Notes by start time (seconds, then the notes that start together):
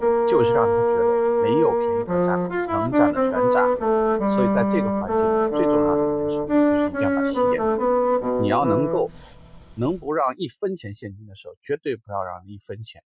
0.00 A#3
2.07 F3
2.49 F4
2.67 E4
2.91 D4
3.14 C4
3.32 B3
3.80 A3
4.19 G3
5.06 A3
5.50 D3
6.47 D4
6.92 C#4
7.33 B3
7.57 A3
7.77 B3
8.20 B2
8.61 E3